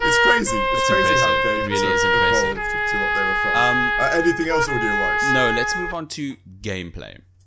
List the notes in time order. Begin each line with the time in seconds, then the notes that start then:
0.00 A#4
0.45 C5
1.70 A#4
2.55 G#4
4.49 A#4
4.66 G#4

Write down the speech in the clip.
It's crazy. It's, It's crazy how impressive. It games really have is impressive. evolved to what they were from. Um, uh, anything else audio wise? No, let's move on to gameplay.